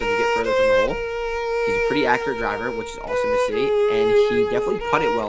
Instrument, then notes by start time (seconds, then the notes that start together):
violin
0.00 A#4
0.44 C5
0.87 A#4
3.07 B4
3.51 G#4
4.79 A#4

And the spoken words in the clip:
as you get further from the hole. He's a pretty accurate driver, which is awesome to see. And he definitely putted well